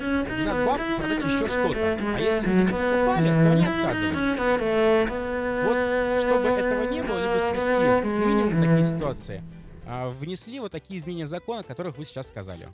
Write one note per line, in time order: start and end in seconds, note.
0.00 0.24 C#4
0.28 0.49 D#4
0.49 0.73 B3
0.77 1.01 E4
1.01 1.21 D#4
1.21 1.45 C#4
1.48 1.72 B3
1.74 1.98 A3
1.99 2.19 G#3
2.19 2.43 A3
2.45 2.70 F#3
2.70 3.15 B3
3.15 3.64 E3
3.65 3.89 E4
3.90 4.14 D#4
4.14 4.37 C#4
4.37 4.59 B3
4.59 5.07 A3
5.08 7.02 B3
7.07 7.55 A#3
7.55 8.03 B3
8.03 8.51 G#3
8.52 9.00 E3